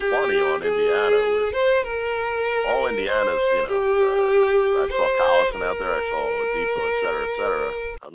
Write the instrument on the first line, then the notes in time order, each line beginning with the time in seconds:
violin
0.00 G4
0.61 G#4
1.53 C5
1.83 A#4
3.07 C5
3.68 G4
4.90 C5
5.51 A#4